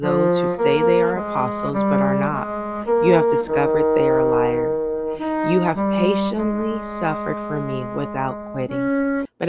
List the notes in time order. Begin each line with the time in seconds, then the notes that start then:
0.02 F3
0.57 A#3
1.14 G#3
1.72 G3
2.31 G#3
2.85 A#3
3.47 D#3
5.18 D#4
5.75 G3
6.37 G#3
8.67 C#4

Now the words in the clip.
those who say they are apostles but are not. You have discovered they are liars. You have patiently suffered for me without quitting. But